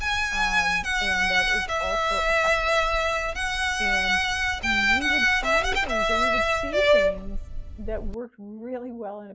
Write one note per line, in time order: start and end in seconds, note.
0.00 0.83 G#5
0.83 1.67 F#5
1.68 3.34 E5
3.34 4.60 F#5
4.62 5.01 G5
5.01 5.43 F#5
5.44 5.63 E5
5.63 5.74 F#5
5.74 5.85 G5
5.88 6.72 E5
6.72 7.14 D5